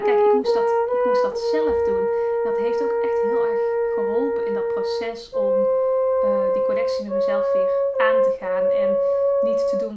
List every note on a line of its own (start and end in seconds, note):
0.00 0.42 G#4
0.44 0.87 A#4
0.87 1.31 B4
1.32 5.29 A#4
5.32 7.07 C5
7.07 7.93 C#5
7.93 8.37 C5
8.40 9.91 C#5